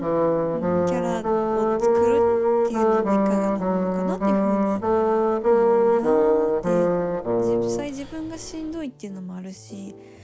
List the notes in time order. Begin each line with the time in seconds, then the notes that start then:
0.00 E3
0.60 F3
1.22 A3
1.79 A#3
2.73 A3
3.04 G3
3.59 F#3
4.19 G3
4.80 A3
5.42 A#3
6.02 D#3
6.62 F3
7.23 A#2